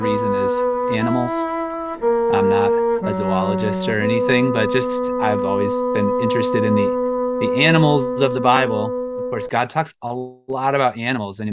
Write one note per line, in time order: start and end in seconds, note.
0.00 0.98 B3
0.98 1.98 E4
2.00 3.00 A#3
3.00 3.97 F#3
3.97 9.47 B3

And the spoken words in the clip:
reason is animals. I'm not a zoologist or anything but just i've always been interested in the the animals of the bible of course god talks a lot about animals and it